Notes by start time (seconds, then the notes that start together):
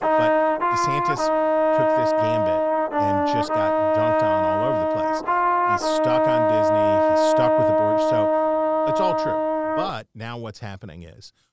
0.02 D#4
0.60 F4
1.17 D#4
2.91 D4
3.48 D#4
5.26 F4
5.81 D#4